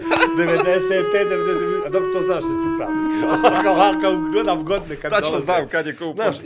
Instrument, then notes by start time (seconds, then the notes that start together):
clarinet
0.00 E4
0.46 F#4
0.94 G#4
1.87 F#4
2.39 E4
2.82 D#4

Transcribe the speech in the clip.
godina. 90. 90. A dobro, to znaš da si upravnik. kao, kao gledam godine kad Tačno dolaze. znam kad je ko Znaš, upošten.